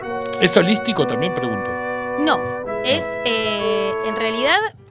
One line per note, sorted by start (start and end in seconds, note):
0.00 0.97 A#3
0.00 2.62 F#4
0.00 0.98 F#5
0.07 0.99 C#5
0.97 2.64 B3
0.97 3.59 B4
0.97 2.65 D5
2.64 3.59 G#3
2.64 4.54 E4
2.64 3.58 E5
3.58 4.54 A3
3.58 4.54 A4
3.58 4.54 C#5